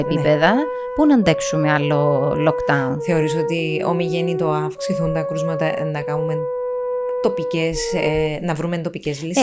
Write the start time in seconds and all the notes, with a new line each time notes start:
0.00 B4
1.19 C#5
1.79 B4
2.96 A#4
3.57 F#4
4.75 C#5
5.95 B4
7.71 A#4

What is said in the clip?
επίπεδα. Ναι. Πού να αντέξουμε άλλο lockdown; Θεωρείς ότι ομιγέννητο αυξηθούν τα κρούσματα να κάνουμε τοπικές, ε, να βρούμε τοπικές λύσεις.